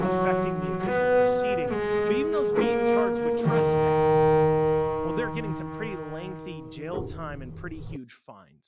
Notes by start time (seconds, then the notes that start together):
0.00 F#3
0.87 B3
1.70 G#3
2.60 A#3
3.45 D#3